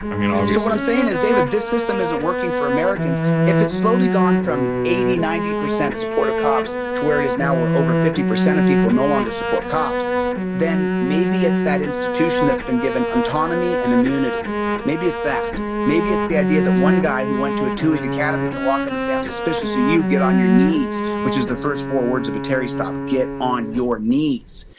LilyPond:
\new Staff \with { instrumentName = "cello" } { \time 4/4 \tempo 4 = 81 gis4 cis'8 b8 ais4 b4 | e4 fis4 b,4 gis4 | a4 b4 e4 fis4 | gis8 ais8 b4 fis2 |
b4 ais4 b4 ais8 gis8 | ais4 gis4 fis4 gis4 | cis4 cis'8 c'8 ais8 gis8 fis4 | gis4 cis2. | }